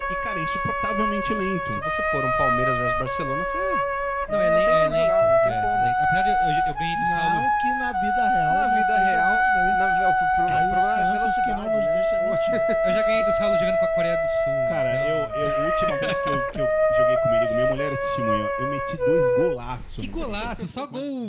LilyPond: \new Staff \with { instrumentName = "flute" } { \time 4/4 \tempo 4 = 98 cis''2. dis''4~ | dis''4 cis''2 dis''4 | e''4 fis''2 gis''4~ | gis''4 fis''2.~ |
fis''2. e''4~ | e''1~ | e''4 dis''4 cis''4 dis''4 | e''8 dis''8 cis''2 b'4 | }